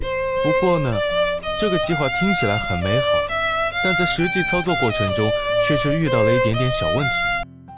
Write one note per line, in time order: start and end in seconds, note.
0.02 0.92 C5
0.92 1.38 D5
1.42 1.89 D#5
1.89 2.81 F5
2.81 3.27 D5
3.29 3.71 E5
3.71 4.18 F5
4.18 4.64 G5
4.68 4.89 F5
4.89 5.08 D#5
5.08 6.01 D5
6.05 6.51 C5
6.53 6.99 D#5
6.99 7.43 F5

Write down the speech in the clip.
不过呢，这个计划听起来很美好，但在实际操作过程中却是遇到了一点点小问题。